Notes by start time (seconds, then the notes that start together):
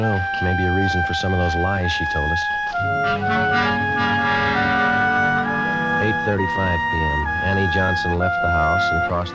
0.00 G5
1.81 G#5
2.72 F5
3.20 F#5
3.63 G#5
4.54 F#5
5.43 G#5
6.36 A#5
7.24 G#5
8.18 F5